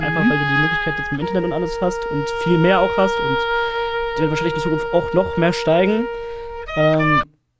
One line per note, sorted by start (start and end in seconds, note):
0.00 1.18 G#4
1.20 6.66 A#4
6.66 6.96 D#5
6.98 7.23 D5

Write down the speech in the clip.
einfach, weil du die Möglichkeit jetzt im Internet und alles hast und viel mehr auch hast und wird wahrscheinlich in Zukunft auch noch mehr steigen. Ähm,